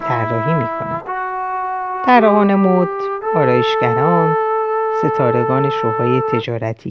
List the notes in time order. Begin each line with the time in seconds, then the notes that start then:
0.00 E4
1.06 F#4
2.14 G4
3.21 A4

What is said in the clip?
طراحی می کنند طراحان مد آرایشگران ستارگان شوهای تجارتی